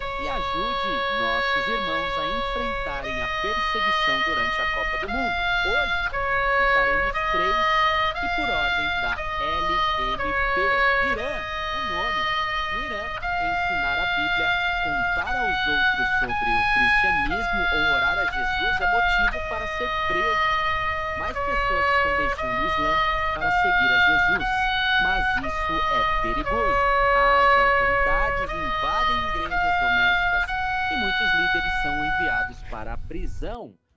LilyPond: \new Staff \with { instrumentName = "oboe" } { \time 4/4 \tempo 4 = 59 cis''2. dis''4~ | dis''4 f''4 cis''4 dis''4 | f''4 dis''4 cis''4 dis''4~ | dis''4 f''2 fis''4 |
gis''4 f''4 fis''8 f''8 dis''4~ | dis''4 cis''4 dis''4 f''4 | fis''4 dis''4 cis''2 | dis''4 f''4 fis''2 | }